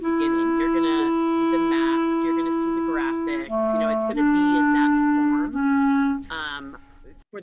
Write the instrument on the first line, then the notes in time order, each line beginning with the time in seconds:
clarinet
0.00 E4
3.46 A3
4.13 D4
5.50 C#4